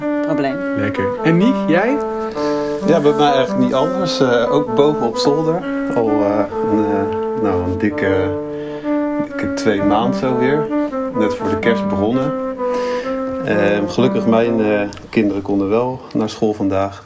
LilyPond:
\new Staff \with { instrumentName = "bassoon" } { \time 4/4 \tempo 4 = 129 d'4 cis'4 b8 a8 g4 | a4 d4 g8 a8 b8 g8 | c'4. b8 a4 b4 | cis'4 d'4 a2~ |
a4 d2 d'4 | cis'4 d'8 g8 a4 d'8 c'8 | b8 a8 g4 c'4 b4 | c'4 f4 g4 c4 | }